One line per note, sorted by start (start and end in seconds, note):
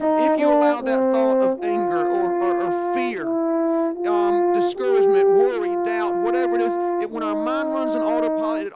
0.00 0.37 D#4
0.37 0.77 D4
0.80 1.57 C4
1.57 3.15 F4
3.15 3.94 E4
3.94 4.73 F4
4.75 5.51 G4
5.51 7.09 F4
7.10 8.66 D#4